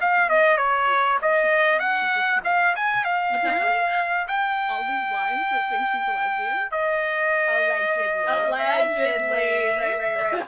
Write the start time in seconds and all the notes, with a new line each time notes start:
0.00 F5
0.29 D#5
0.57 C#5
1.21 D#5
1.79 F#5
2.44 F5
2.75 G#5
3.04 F5
4.27 G5
6.71 D#5
8.58 E5